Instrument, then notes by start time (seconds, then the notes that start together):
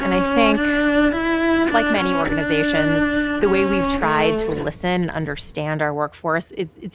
cello
0.00 C#4
0.55 D4
1.12 E4
1.70 D4
1.97 C#4
2.28 D4
3.43 C#4
4.00 A3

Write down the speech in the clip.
And I think like many organizations, the way we've tried to listen and understand our workforce is it's